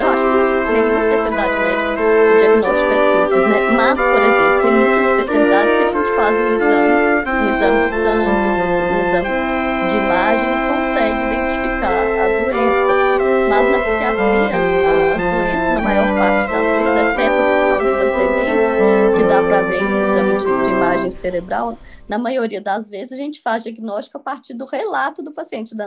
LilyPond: <<
  \new Staff \with { instrumentName = "trumpet" } { \time 4/4 \tempo 4 = 91 c''2 b'4 c''4 | d''4 e''4 f''4 e''4 | d''4 c''4 f''4 g''4 | a''2 g''2~ |
g''2 e''4 f''8 g''8 | e''4. f''8 g''4 a''4 | g''8 f''8 e''8 f''8 g''4 e''4~ | e''4 d''2 c''4 | }
  \new Staff \with { instrumentName = "viola" } { \time 4/4 g'4 a'4 b'4 a'4 | g'2 d''4 c''4 | ais'4 a'2 c''4~ | c''1~ |
c''2. d''4 | c''1 | b'4 c''4 g'2 | a'2 g'2 | }
  \new Staff \with { instrumentName = "horn" } { \time 4/4 e'1 | d'4 c'4 g'2 | f'2. e'4 | f'2 e'2~ |
e'2 a'4 g'4~ | g'4 a'4 g'4 f'8 e'8 | d'4 e'4 d'4 c'4~ | c'2 b4 e'4 | }
  \new Staff \with { instrumentName = "bassoon" } { \time 4/4 c'4 a4 gis4 a4 | b4 c'4 b4 c'4 | d'8 dis'8 f'4 d'4 c'8 ais8 | a8 g8 f4 c'2~ |
c'2. b4 | c'8 b8 a8 g8 f8 e8 f4 | g4 a4 b4 c'8 b8 | a8 g8 f4 g4 c4 | }
>>